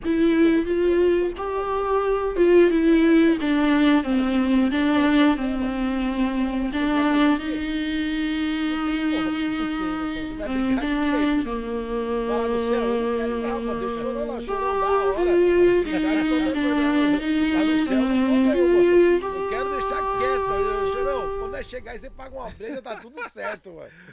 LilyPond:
\new Staff \with { instrumentName = "viola" } { \time 4/4 \tempo 4 = 89 e'4 f'4 g'4. f'8 | e'4 d'4 c'4 d'4 | c'2 d'4 dis'4~ | dis'2.~ dis'8 c'8 |
d'4 ais2.~ | ais4. g'4 f'4 dis'8~ | dis'8 d'4 dis'4 c'4 f'8~ | f'8 g'2.~ g'8 | }